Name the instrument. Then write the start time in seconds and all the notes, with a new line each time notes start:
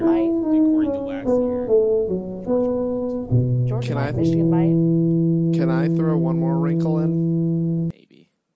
tuba
0.00 E4
0.42 D#4
0.82 C#4
1.25 B3
1.67 A3
2.08 F#3
2.46 B3
3.30 B2
4.16 E3